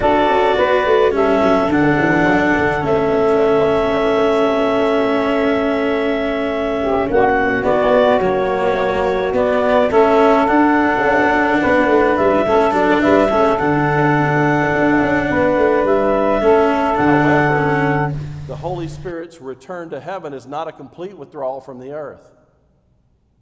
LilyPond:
<<
  \new Staff \with { instrumentName = "clarinet" } { \time 4/4 \tempo 4 = 106 d''2 e''4 fis''4~ | fis''4 e''2.~ | e''1~ | e''8 fis''4 d''4 cis''4.~ |
cis''8 d''4 e''4 fis''4.~ | fis''4. e''4 d''8 e''4 | fis''1 | e''2 fis''2 | }
  \new Staff \with { instrumentName = "saxophone" } { \time 4/4 a'4 b'4 a'2~ | a'1~ | a'1 | g'8 fis'2.~ fis'8~ |
fis'4. a'2~ a'8~ | a'8 b'4. a'4 b'8 a'8~ | a'2. b'4~ | b'4 a'2. | }
  \new Staff \with { instrumentName = "cello" } { \time 4/4 fis'2 cis'4 d'4~ | d'4 cis'2.~ | cis'1~ | cis'4. b4 ais4.~ |
ais8 b4 cis'4 d'4.~ | d'2 cis'8 d'4 cis'8 | d'1~ | d'4 cis'4 d'4 cis'4 | }
  \new Staff \with { instrumentName = "tuba" } { \time 4/4 d'8 cis'8 b8 a8 g8 fis8 d8 e8 | fis8 d8 a2.~ | a1~ | a8 ais4 b4 fis4.~ |
fis8 b4 a4 d'4 cis'8~ | cis'8 b8 a8 g8 a8 fis8 g8 a8 | d2 d'8 cis'8 b8 a8 | g4 a4 d2 | }
>>